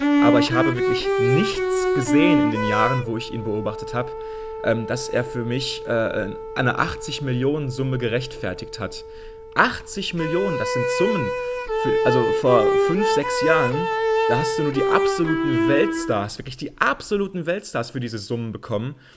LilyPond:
\new Staff \with { instrumentName = "violin" } { \time 4/4 \tempo 4 = 118 d'4 e'8 fis'8 g'4 fis'4 | d'4 b'4 a'2~ | a'1~ | a'1~ |
a'1 | b'2. a'4~ | a'8 g'4 a'8 b'4 a'4~ | a'4 g'4 e'2 | }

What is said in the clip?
aber ich habe wirklich nichts gesehen in den Jahren, wo ich ihn beobachtet habe, ähm, dass er für mich äh, eine 80 Millionen Summe gerechtfertigt hat. 80 Millionen, das sind Summen. Für, also vor fünf, sechs Jahren, da hast du nur die absoluten Weltstars, wirklich die absoluten Weltstars für diese Summen bekommen.